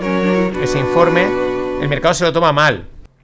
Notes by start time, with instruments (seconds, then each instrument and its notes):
0.00 cello F#3, viola C#4, violin A#4 C#5
0.23 viola D4
0.34 viola E4
0.51 cello B2, viola D4, violin F#4 B4